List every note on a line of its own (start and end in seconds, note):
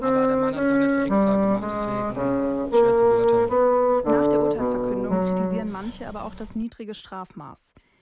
0.00 0.54 C4
0.54 1.08 C#4
1.09 1.59 G3
1.59 2.13 G#3
2.14 2.68 C#3
2.71 3.48 A#3
3.48 4.02 B3
4.04 4.55 D3
4.55 5.09 B2
5.09 5.62 F#3